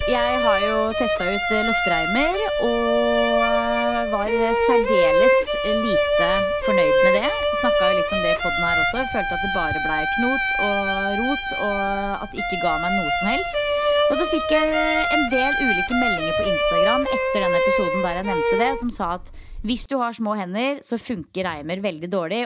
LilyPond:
\new Staff \with { instrumentName = "violin" } { \time 4/4 \tempo 4 = 102 d''4. dis''8 f''2 | d''2.~ d''16 ais'8.~ | ais'16 c''4 d''2 c''8.~ | c''16 d''4. dis''8 f''4 g''8.~ |
g''1~ | g''4 f''2 d''4 | dis''4 f''4 g''4 f''8 dis''8 | d''4 c''2 ais'4 | }